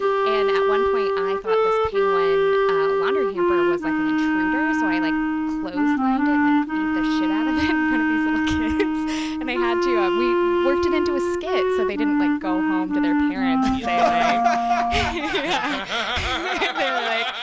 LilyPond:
\new Staff \with { instrumentName = "clarinet" } { \time 4/4 \tempo 4 = 126 g'2. a'4 | g'2. f'4 | dis'1 | d'8 c'8 d'4 dis'2~ |
dis'1 | f'1 | fis'4 d'4 dis'4 d'4 | c'4 ais2. | }